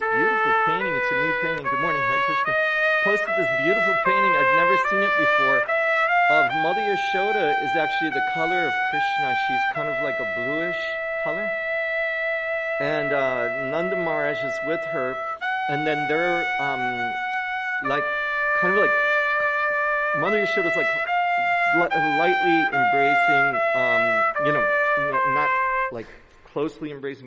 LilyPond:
\new Staff \with { instrumentName = "trumpet" } { \time 4/4 \tempo 4 = 74 a'4 b'4 cis''4 dis''4 | e''4 c''4 d''4 e''8 f''8 | g''2 fis''4 g''4 | e''1~ |
e''2. fis''4~ | fis''2 d''2~ | d''4 e''4 f''4 g''4 | f''4 e''4 d''4 c''4 | }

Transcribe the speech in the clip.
beautiful painting. It's a new painting. Good morning, Hare Krishna. Posted this beautiful painting. I'd never seen it before. Of Mother Yashoda is actually the color of Krishna. She's kind of like a bluish color. And uh, Nanda Maharaj is with her. And then they're um, like, kind of like, Mother Yashoda is like lightly embracing, um, you know, not like closely embracing,